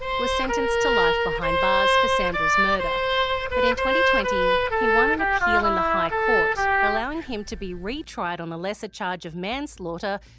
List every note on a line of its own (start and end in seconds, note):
0.00 0.47 C5
0.48 1.41 A#4
1.42 2.32 C5
2.32 2.78 D5
2.78 3.49 C5
3.51 3.74 B4
3.76 4.23 C5
4.23 4.70 B4
4.70 5.17 A4
5.18 5.40 G4
5.40 5.62 F4
5.62 6.09 E4
6.10 6.56 A4
6.56 7.02 G4